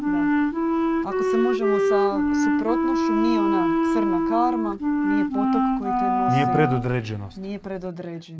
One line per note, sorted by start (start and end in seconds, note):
0.00 0.52 D4
0.52 1.04 E4
1.08 1.58 F#4
1.58 2.11 G4
2.11 2.64 D4
2.64 4.74 E4
4.79 5.28 D4
5.28 5.79 C4
5.79 6.85 B3